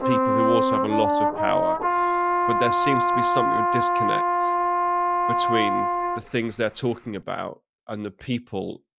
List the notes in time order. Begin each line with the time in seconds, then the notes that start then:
0.00 C4
0.89 D4
1.36 D#4
1.82 F4